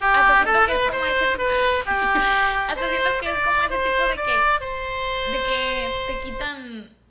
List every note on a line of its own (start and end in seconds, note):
0.00 0.45 G4
0.45 0.68 A4
0.68 0.91 B4
0.91 1.38 C5
1.38 1.84 B4
1.85 2.76 G4
2.76 3.22 C5
3.25 3.69 D5
3.69 4.16 C5
4.16 4.60 D5
4.60 6.45 C5